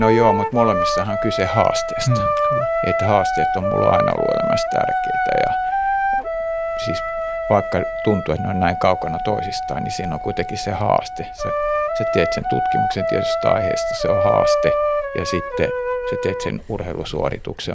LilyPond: \new Staff \with { instrumentName = "flute" } { \time 4/4 \tempo 4 = 116 a'4 d''4 e''2 | d''4 e''4 fis''4 d''4 | e''4 fis''2 g''4 | e''1 |
fis''1~ | fis''2 d''4 e''4 | fis''4 e''2 d''4~ | d''4 cis''4 b'2 | }